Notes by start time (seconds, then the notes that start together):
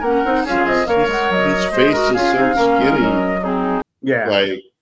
0.00 A#3 C#4 A#4 F#5
0.25 C4 D#4
0.44 C#4 F4 G#4 F5
0.66 C4 D#5
0.86 A#3 A#4 C#5 F5
1.07 G#3 F#5
1.29 F#3 D#5
1.71 G#3 G#4 C5
1.92 F#4 A#4
2.13 C#4 F4 G#4 F5
2.35 C4 D#4
2.53 A#3 C#4 A#4
2.78 G#3
2.99 F#3 D#5
3.41 C4 D#4 G#4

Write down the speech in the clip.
No. he's his face is so skinny. Yeah, Like